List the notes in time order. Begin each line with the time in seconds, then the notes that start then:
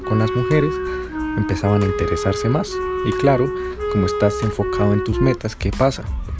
0.00 F#4
1.07 D#4
1.60 G#4
2.67 F#4
3.75 G#4
4.56 F#4
5.09 F4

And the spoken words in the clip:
con las mujeres, empezaban a interesarse más. Y claro, como estás enfocado en tus metas, ¿qué pasa?